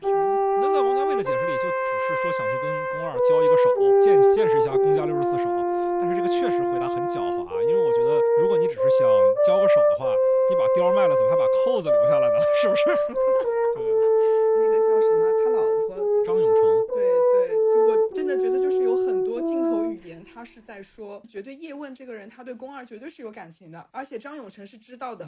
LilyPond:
\new Staff \with { instrumentName = "horn" } { \time 4/4 \tempo 4 = 96 g'2 c''2~ | c''4 b'4 g'4 a'8 g'8 | f'1 | ais'2 c''4 d''4 |
c''2. d''4~ | d''4 c''8 ais'8 a'2~ | a'4. gis'8 a'4 b'4 | a'4 fis'2 e'4 | }